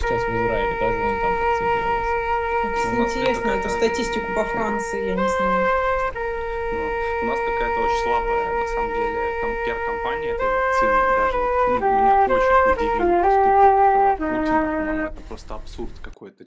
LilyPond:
\new Staff \with { instrumentName = "flute" } { \time 4/4 \tempo 4 = 127 ais'1~ | ais'1~ | ais'2. c''4~ | c''4 ais'2.~ |
ais'1~ | ais'2 c''2 | b'4 g'4 c''4 ais'8 f'8 | g'2 dis'2 | }